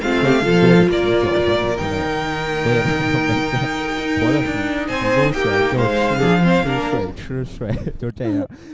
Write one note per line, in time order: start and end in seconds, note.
0.00 0.46 A3
0.00 0.43 C4
0.00 0.24 F4
0.00 0.88 F5
0.24 0.43 G4
0.43 0.88 F3
0.43 1.75 F4
0.43 0.87 A4
0.88 1.32 A#3
0.88 4.88 A#4
0.88 1.77 D5
1.36 1.77 A#2
1.77 3.98 D#3
1.77 6.19 D#4
1.77 4.86 G5
3.98 4.42 D#4
4.45 4.89 D4
4.87 5.32 C4
4.87 5.32 C5
4.87 5.32 G#5
5.32 5.74 A#3
5.32 5.76 G4
5.32 5.77 G5
5.74 6.18 G#3
5.74 6.18 C5
5.74 7.10 F5
6.18 6.63 F3
6.18 6.41 D4
6.18 6.40 G#4
6.42 6.64 C4
6.42 6.65 C5
6.63 7.07 A#3
6.63 7.10 D4
6.63 7.11 A#4